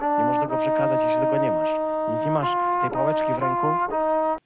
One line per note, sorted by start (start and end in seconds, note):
0.00 0.48 D4
0.48 2.41 D#4
2.41 2.90 F4
2.93 3.40 D#4
3.40 3.89 F4
3.90 4.38 D#4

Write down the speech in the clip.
Nie możesz tego przekazać, jeśli tego nie masz. Jeśli nie masz tej pałeczki w ręku,